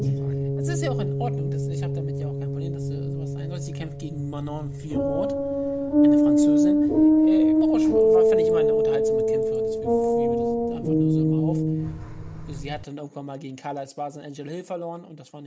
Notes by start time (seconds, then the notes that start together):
0.00 C#3
4.93 C#4
5.91 D4
6.93 D#4
7.90 A3
9.85 A#3
10.83 D#3